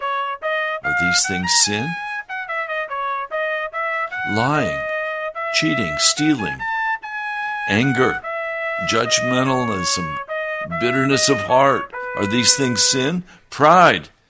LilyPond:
\new Staff \with { instrumentName = "trumpet" } { \time 4/4 \tempo 4 = 146 cis''4 dis''4 f''4 fis''8 ais''8 | gis''4. fis''8 e''8 dis''8 cis''4 | dis''4 e''4 fis''4 dis''4~ | dis''4 e''2 fis''8 gis''8 |
a''4 gis''2 fis''4 | e''2 dis''4 cis''4~ | cis''4 dis''4 e''4 dis''4 | cis''4 b'2. | }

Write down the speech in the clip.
Are these things sin? Lying, cheating, stealing, anger, judgmentalism, bitterness of heart. Are these things sin? Pride,